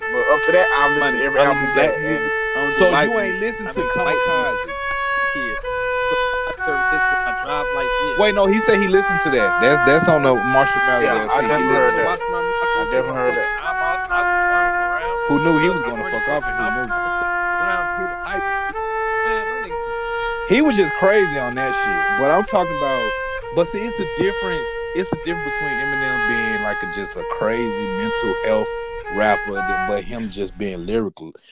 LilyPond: \new Staff \with { instrumentName = "oboe" } { \time 4/4 \tempo 4 = 64 a'4. gis'8 a'2 | b'4 cis''4 b'4 fis'4 | b'4 a'8 g'8 f'4 g'4 | a'4 ais'4 gis'8 fis'8 f'4 |
ais'4 gis'8 fis'8 f'4. g'8 | a'4 ais'4 gis'4 g'4 | c''4 ais'2 gis'4~ | gis'4 ais'2 gis'8 fis'8 | }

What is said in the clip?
But up to that, I've listened money. to every I album don't he's black And I don't do So white you ain't listened to make white Kamikaze. kid. Put my other when I drive like this. Wait, no, he said he listened to that. That's that's on the Marshall Mathers Yeah, I LP. definitely He heard listened listen to to that. watch my mouth. I see definitely my heard fucking eyeballs. I can turn them around. Who knew he was going to fuck off and who knew? around and hit the height. Man, my nigga. He was just crazy on that shit. But I'm talking about, but see, it's a difference. It's a difference between Eminem being like a just a crazy mental health rapper, that, but him just being lyrical,